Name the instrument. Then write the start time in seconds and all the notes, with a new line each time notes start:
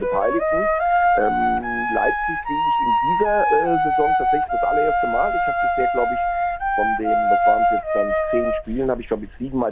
flute
0.00 B4
0.19 C#5
0.39 D#5
0.79 F5
1.19 F#5
1.61 G#5
2.44 A#5
3.24 G#5
3.64 F#5
4.48 F5
6.59 G5
7.03 F5
7.82 D#5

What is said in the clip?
Beteiligten. Ähm, Leipzig sehe ich in dieser äh, Saison tatsächlich das allererste Mal. Ich habe bisher, glaube ich, von den, was waren es jetzt dann, zehn Spielen, habe ich glaube ich siebenmal